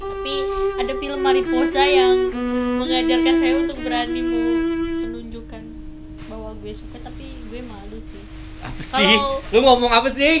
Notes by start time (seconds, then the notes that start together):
0.00 G4
1.14 F#4
1.45 E4
1.72 F#4
2.32 B3
2.85 E4
3.77 D#4
4.06 E4
5.19 D#4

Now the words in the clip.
Tapi ada film Mariposa yang mengajarkan saya untuk berani mau menunjukkan bahwa gue suka tapi gue malu sih. Apa sih? Kalau- lu ngomong apa sih?